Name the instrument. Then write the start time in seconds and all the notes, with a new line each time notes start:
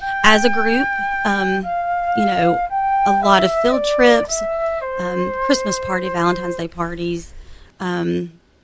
flute
0.00 G5
1.62 F5
2.69 G5
3.22 E5
3.72 D5
4.27 E5
4.80 C5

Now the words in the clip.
as a group. Um, you know, a lot of field trips, um, Christmas party, Valentine's Day parties, um,